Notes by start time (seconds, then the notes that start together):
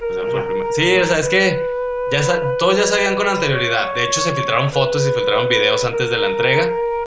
0.00 A#4
1.20 B4
3.52 C#5
4.72 B4
5.90 A#4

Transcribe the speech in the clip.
pues él fue el primero. Sí, o sea, es que ya todos ya sabían con anterioridad. De hecho, se filtraron fotos y filtraron videos antes de la entrega